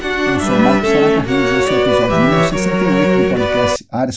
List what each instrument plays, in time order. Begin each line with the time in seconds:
0.00 cello D4, viola D4, violin F#4 F#5
0.38 cello G3, violin B4 E5
0.81 cello A3, viola C#4, violin A4
1.24 cello A#3, viola F#4, violin C#5 F#5
1.66 cello B3, violin D5
1.86 violin B4
2.08 cello E3, viola G4, violin E5
2.31 violin C#5
2.49 cello F#3, viola F#4, violin A#4 C#5
3.36 cello B3, violin B4 D5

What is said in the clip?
Eu sou Marcos Tanaka Riz e esse é o episódio número 68 do podcast Áreas